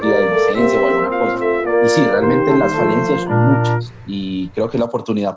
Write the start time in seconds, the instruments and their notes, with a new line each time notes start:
0.00 tuba G3, trombone A#3, horn A#4, trumpet D5
0.29 tuba A3, horn A4
0.53 tuba A#3, trombone C4, horn G4, trumpet E5
1.10 horn F4, trumpet F5
1.39 tuba A3, trumpet E5
1.64 tuba A#3, trombone A#3, trumpet D5
2.15 horn G4
2.22 tuba D#3, trumpet C5
2.46 trombone A3
2.60 trombone G3
2.71 tuba F3, trombone A3
2.77 horn F4
3.26 tuba A#2, trombone D4, trumpet A#4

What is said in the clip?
día de licencia o alguna cosa. Y sí, realmente las falencias son muchas y creo que es la oportunidad